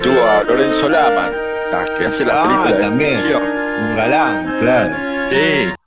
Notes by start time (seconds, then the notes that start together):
0.00 F3 F4 A4 C5
0.22 D5
0.42 C4 D#4 G4 D#5
0.66 A4
0.88 A#3 D4 A#4 F5
1.31 D#4 G5
2.19 D#3
2.68 D#4
3.11 D4 F4 G#5
3.34 D#4
3.55 F4
4.01 D#4 G5
4.44 C4 C5 G#5
4.89 C#4 F4 C#5
5.30 F#3 F#4 A#5
5.55 F4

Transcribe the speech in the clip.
tuvo a Lorenzo Lama, la que hace la Ah, película de también. Un galán, claro. Sí,